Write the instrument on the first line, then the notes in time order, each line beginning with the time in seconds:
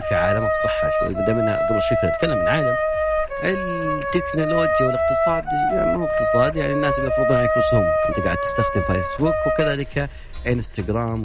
flute
0.00 D#5
1.14 E5
2.18 D#5
3.29 C#5
4.36 D#5
4.87 E5
5.44 F#5
5.69 E5
5.98 D#5
6.54 C#5
7.07 D#5
8.11 C#5
9.21 D#5